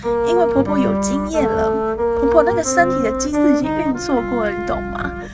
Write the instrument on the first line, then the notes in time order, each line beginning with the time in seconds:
bassoon
0.03 A#3
0.64 G3
1.33 A3
1.96 A#3
2.63 C4
3.31 D4
3.63 D#4
3.94 F4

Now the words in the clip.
因为婆婆有经验了，婆婆那个身体的机制已经运作过了，你懂吗？